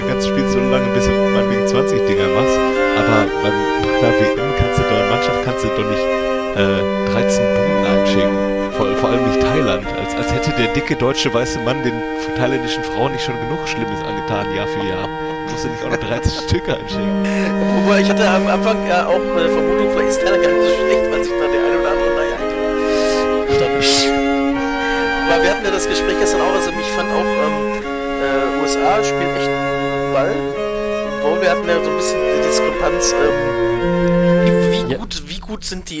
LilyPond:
<<
  \new Staff \with { instrumentName = "violin" } { \time 4/4 \tempo 4 = 55 d''2 dis''8 f''8 g''4 | f''4 dis''4 d''2 | dis''4 f''4 g''2~ | g''2.~ g''8 dis''8~ |
dis''4. c''2 cis''8~ | cis''8 dis''4 f''4 g''4 gis''8~ | gis''4. f''2~ f''8 | dis''8 cis''8 dis''4 cis''4 c''4 | }
  \new Staff \with { instrumentName = "violin" } { \time 4/4 b'2 c''4 ais'8 c''8 | d''4 c''4 b'2 | g'4 ais'2.~ | ais'1~ |
ais'4. gis'4 c''4 ais'8~ | ais'8 gis'2 ais'4 gis'8~ | gis'8 c''4 cis''2~ cis''8~ | cis''4 c''4. ais'4 a'8 | }
  \new Staff \with { instrumentName = "viola" } { \time 4/4 g'1~ | g'2. d'4 | c'4 d'4 dis'2~ | dis'1~ |
dis'4. c'4 f'8 fis'16 f'8.~ | f'8 dis'4 cis'2 dis'8~ | dis'8 gis'2.~ gis'8~ | gis'4 fis'4 f'2 | }
  \new Staff \with { instrumentName = "cello" } { \time 4/4 g2 c'8 d'8 dis'4 | b4 c'4 g2 | c'4 ais4 dis'2 | dis2.~ dis8 g8~ |
g4. gis4 a4 ais8~ | ais8 c'4 cis'4 ais4 c'8~ | c'8 gis4 cis'4 cis4. | gis4. a8 ais8 ais,8 f4 | }
>>